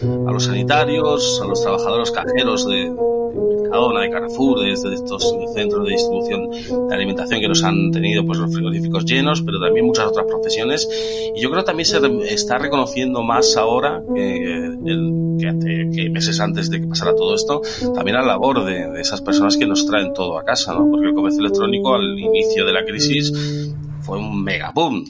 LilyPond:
\new Staff \with { instrumentName = "tuba" } { \time 4/4 \tempo 4 = 81 b,4 b4 ais4 b4 | ais8 gis8 ais4 b4 ais8 gis8 | ais4 b4 e2~ | e4 a2. |
gis4 cis'4 a4 b4 | e2. a4 | b4 cis'4 d'4 cis'4 | d'4 g4 a4 d4 | }